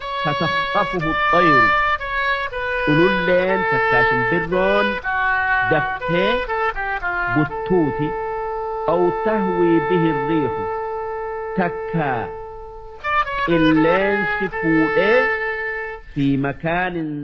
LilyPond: \new Staff \with { instrumentName = "oboe" } { \time 4/4 \tempo 4 = 120 cis''2 d''2 | cis''4 b'2 a'4~ | a'4 b'4 fis'2 | b'4 a'8 g'8 f'4 a'4~ |
a'1~ | a'1~ | a'2 d''8 cis''8 b'8 a'8 | gis'4 a'2. | }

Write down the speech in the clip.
فتخطفه الطير cululleen takkaa shimbirroon daftee buttuuti aw tahwii bihi riixu takkaa qilleensi fuudhee fi makaanin